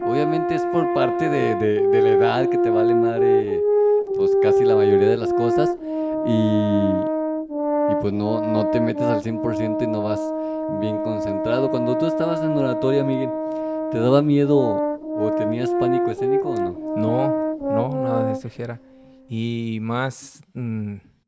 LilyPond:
\new Staff \with { instrumentName = "horn" } { \time 4/4 \tempo 4 = 104 f'2. g'4 | f'4. g'8 gis'4 g'4~ | g'4 f'4 dis'2~ | dis'4 d'4 dis'4. d'8 |
dis'1~ | dis'1~ | dis'4 d'4 dis'4 f'4 | g'8 f'8 dis'4. cis'8 c'4 | }